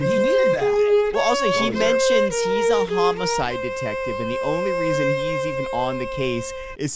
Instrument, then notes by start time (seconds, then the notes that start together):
violin
0.00 C5
0.59 G#4
1.14 C#5
1.74 C5
2.30 A#4
2.88 G#4
3.16 A#4
3.49 C5